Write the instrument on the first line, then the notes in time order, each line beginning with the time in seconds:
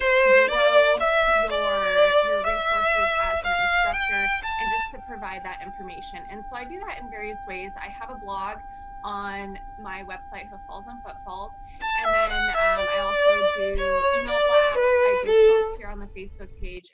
violin
0.00 C5
0.48 D5
1.00 E5
1.50 D5
2.44 E5
3.43 F5
3.92 G5
4.42 A5
4.91 G5
11.81 A5
12.04 E5
12.30 F#5
12.54 E5
12.76 D5
13.77 C#5
14.28 D5
14.75 B4
15.26 A4